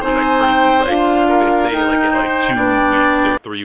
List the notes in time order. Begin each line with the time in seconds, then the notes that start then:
0.00 C4 D#4 C5 G#5
0.41 G5
0.85 D4 F4 F5
1.28 A#4
1.71 D#4 G5
2.13 C5
2.55 B3 D4 D5